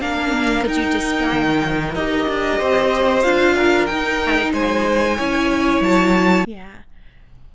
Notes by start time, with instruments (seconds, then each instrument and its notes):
0.00 cello A#3, viola D4, violin A#4 F5
0.65 cello D#4, viola D#4, violin G5
1.31 cello D#3
1.94 cello D#4, viola G4, violin D#5
2.28 cello D4
2.58 cello C4, violin C5
3.22 cello D4, viola F4, violin F5
3.55 violin A#4
3.86 cello D#4, viola D#4, violin G5
4.53 cello G#3, violin C5 G#5
5.16 cello C#4, viola E4, violin C#5
5.81 cello F#3, violin A5